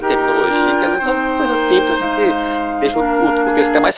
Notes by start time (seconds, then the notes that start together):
0.00 D#4 G4 A#4 G5
0.48 D4 F4
0.98 C4 D#4 C5
1.48 A#3
1.99 G#3 F5
2.93 A#3 D4 A#4
3.44 G#4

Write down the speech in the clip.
terminologia, que às vezes é uma coisa simples, assim, que deixa o, o, o texto até mais